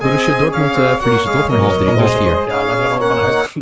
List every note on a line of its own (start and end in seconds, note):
0.00 0.51 C4
0.00 0.99 G#4
0.00 0.49 D#5
0.00 0.50 G#5
0.49 0.73 C#4
0.49 1.98 C#5
0.49 1.00 F5
0.73 0.97 C4
1.00 1.25 A#3
1.00 1.25 F#4
1.00 1.24 F#5
1.25 1.50 G#3
1.25 1.49 G#4
1.25 1.49 F5
1.49 1.99 F#3
1.49 1.98 A#4
1.49 2.48 D#5
1.98 2.47 G#3
1.98 2.97 G#4
1.98 2.48 C5
2.47 2.96 C#3
2.47 3.46 C#5
2.47 2.99 F5
2.98 3.46 A#3
2.98 3.21 C#4
2.98 3.46 F#5
3.21 3.46 D#4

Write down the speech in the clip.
Borussia Dortmund eh, verliezen toch om half drie, half vier. Ja, laten we er gewoon van uitgaan